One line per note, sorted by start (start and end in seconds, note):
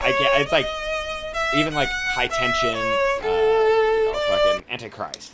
0.01 0.46 C#5
0.46 1.33 D#5
1.33 1.68 E5
1.71 2.28 F#5
2.30 2.74 E5
2.74 3.19 C#5
3.22 4.13 A4
4.13 4.59 D5